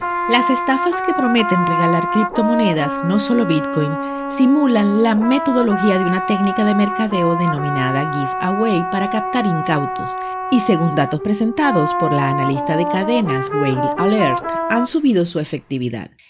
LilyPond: \new Staff \with { instrumentName = "trombone" } { \time 4/4 \tempo 4 = 129 f'2 fis'4 f'4~ | f'4 dis'4 cis'2~ | cis'2.~ cis'16 e'8.~ | e'16 fis'2. f'8.~ |
f'16 fis'2.~ fis'8.~ | fis'1 | g'4 f'2 d'4 | dis'8 g'8 gis'8 d'8 g'8 f'8 e'4 | }